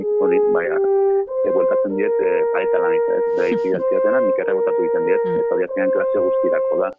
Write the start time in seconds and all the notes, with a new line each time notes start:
0.00 G#4
0.63 G4
1.27 C5
1.89 A#4
3.78 C5
4.40 A#4
5.67 C5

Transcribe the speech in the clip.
hori, baina, e, bueltatzen diet, e, pareta lan ez, bera ikidaltziatena, nik errebotatu egiten diet, mm. eta hori azkenean klase guztirako da.